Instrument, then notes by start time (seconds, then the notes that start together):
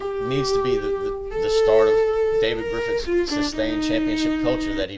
viola
0.00 G4
1.31 A4
2.59 A#4
3.05 F4
3.29 D4
3.52 D#4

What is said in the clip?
needs to be the, the, the start of David Griffin's sustained championship culture that he